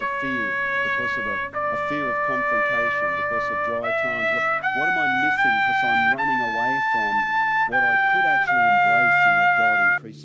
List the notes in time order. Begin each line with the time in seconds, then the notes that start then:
0.00 C#5
1.53 D5
3.83 E5
4.62 F#5
5.37 G5
6.17 A5
7.71 G5
8.47 F5